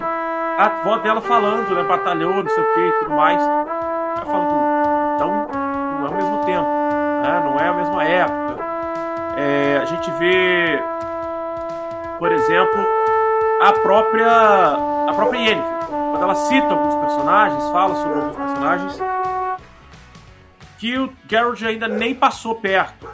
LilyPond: \new Staff \with { instrumentName = "trombone" } { \time 4/4 \tempo 4 = 98 e'2 g'2 | a'4 d'4 e'4 d'4~ | d'4 cis'4 d'2~ | d'2 e'2~ |
e'1 | a'1 | d'4 e'4 d'2~ | d'2 cis'4 fis'4 | }